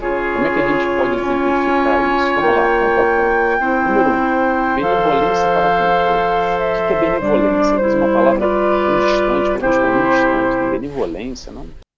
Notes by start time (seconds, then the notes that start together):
0.00 C#3 F4 G#4 C#5
1.16 C#4 C#5 G#5
2.41 A#3 G5
3.59 C4 E4 C5
4.80 F3 A4 F5
6.58 E5
7.19 G3 D4 D5
7.77 E4 C5
8.38 F4 B4 D5
9.58 C3 E4 G4 C5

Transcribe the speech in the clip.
Como é que a gente pode exemplificar isso? Vamos lá, ponto a ponto. Número um, benevolência para com todos. O que é benevolência? Às vezes é uma palavra um distante, pelo menos para mim distante. Né? Benevolência, não,